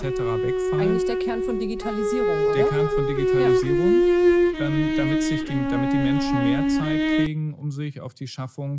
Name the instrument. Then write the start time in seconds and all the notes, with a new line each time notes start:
viola
0.01 F#4
1.81 G#4
3.17 F#4
3.64 F4
4.53 D#4
5.48 C#4
6.83 D#4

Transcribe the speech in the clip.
etc. wegfallen. Eigentlich der Kern von Digitalisierung, oder? Der Kern von Digitalisierung. Ja. Ähm, damit, sich die, damit die Menschen mehr Zeit kriegen, um sich auf die Schaffung